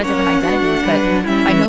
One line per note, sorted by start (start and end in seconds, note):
0.00 0.41 A#3
0.00 0.43 C#4
0.00 0.42 C#5
0.00 1.26 F#5
0.42 0.61 B3
0.42 1.25 D4
0.42 0.83 F#4
0.61 0.82 A3
0.85 1.03 G3
0.85 1.23 B4
1.03 1.24 F#3
1.23 1.46 G3
1.23 1.66 C#4
1.23 1.64 E4
1.23 1.66 E5
1.49 1.66 E3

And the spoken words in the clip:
of different identities but by no